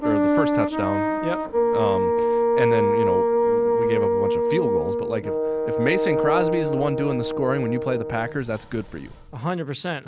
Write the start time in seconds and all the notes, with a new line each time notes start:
0.00 D4
0.70 D#4
1.52 A#3
5.21 D#3